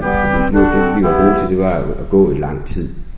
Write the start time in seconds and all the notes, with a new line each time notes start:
0.00 G3 B3 G4 B4
0.28 C4
0.50 D3 D4 F#4 A4
0.73 C4
1.00 E3 B3 E4 G4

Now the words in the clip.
fordi jo, det vi var gode til, det var at gå i lang tid.